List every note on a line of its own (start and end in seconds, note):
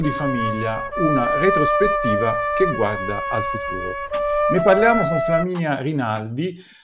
0.02 0.91 C#5
0.91 2.72 D5
2.72 4.09 C#5
4.10 4.55 D5
4.55 5.44 E5